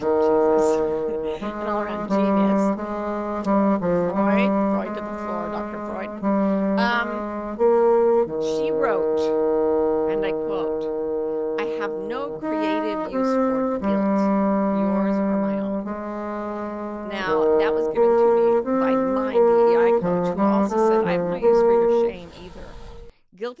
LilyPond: \new Staff \with { instrumentName = "bassoon" } { \time 4/4 \tempo 4 = 87 dis2 gis4 g4 | gis4 g8 f8 g4 gis4~ | gis4 g4 gis4 ais4 | dis1~ |
dis2 dis'4 c'4 | g2. gis4~ | gis4 dis4 ais4 c'4 | ais4 f8 g8 a8 f8 ais4 | }